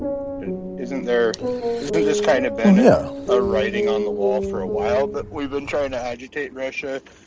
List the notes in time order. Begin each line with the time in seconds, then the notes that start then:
0.00 C#4
0.44 F#3
1.41 B3
1.61 A#3
1.88 G#3
2.32 C#4
3.26 G3
3.72 G#3
4.18 G3
4.66 G#3